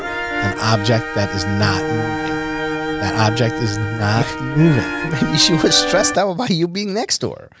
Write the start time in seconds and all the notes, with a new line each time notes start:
0.00 D#4 F4 A#4 F5
0.28 D4
0.53 D#4 G5
1.62 D#3
4.04 D#4
4.56 D4 F4 G#5
5.10 D#4 G5
5.38 C5
5.62 B3 D4 D5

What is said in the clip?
an object that is not moving. That object is not moving. Maybe she was stressed out about you being next to her.